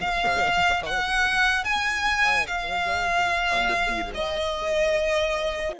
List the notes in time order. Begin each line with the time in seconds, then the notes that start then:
0.00 F5
0.85 F#5
1.64 G#5
2.47 F5
4.14 D#5